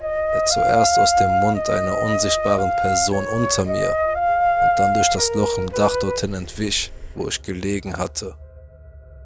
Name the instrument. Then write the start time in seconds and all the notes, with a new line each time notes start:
flute
0.00 D#5
0.50 F5
1.54 D#5
2.57 F5
3.11 C#5
3.65 D#5
4.14 F5
5.17 A#4
5.71 B4